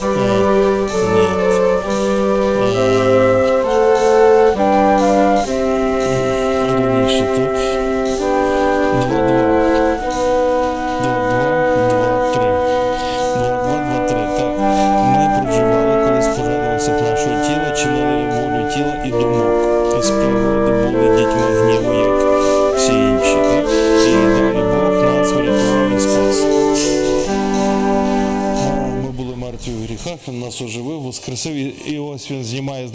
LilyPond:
<<
  \new Staff \with { instrumentName = "flute" } { \time 4/4 \tempo 4 = 66 d''2. e''4 | fis''4 g''8 f''8 e''2~ | e''4 g''4 fis''2~ | fis''1 |
g''4 e''4 fis''2~ | fis''4 d''2 c''4 | d''4 e''4 c''4 d''4 | c''8 b'8 a'8 b'8 g'2 | }
  \new Staff \with { instrumentName = "horn" } { \time 4/4 b'4 a'8 c''8 b'4 c''4~ | c''4 b'4 g'2~ | g'2 c''4 b'4~ | b'1~ |
b'4 a'2.~ | a'4 f'4 ais'4 a'4 | g'2 a'2~ | a'8 g'4 fis'8 d'2 | }
  \new Staff \with { instrumentName = "viola" } { \time 4/4 g'4 a'4 g'2 | a'4 d'4 c'2~ | c'4 d'4 e'4 dis'4~ | dis'2. d'4~ |
d'4 cis'4 d'2~ | d'2 e'2 | d'4 c'8 d'8 e'4 d'4~ | d'2 b2 | }
  \new Staff \with { instrumentName = "bassoon" } { \time 4/4 g4 fis4 g4 c'4 | a4 g4 c'2~ | c'4 b4 a4 b4~ | b1 |
g4 a4 d2~ | d4 ais4 g4 a4 | b4 c'8 b8 a8 g8 fis4 | g4 d4 g2 | }
>>